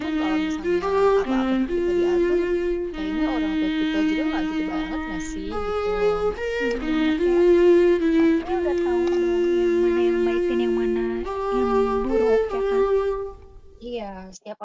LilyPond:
\new Staff \with { instrumentName = "viola" } { \time 4/4 \tempo 4 = 144 dis'4. f'8 g'4 c'4 | f'2. dis'4~ | dis'1~ | dis'4~ dis'16 gis'2 ais'8.~ |
ais'16 dis'4 f'2 e'8.~ | e'16 f'2.~ f'8.~ | f'2. g'4~ | g'4 a'4 g'2 | }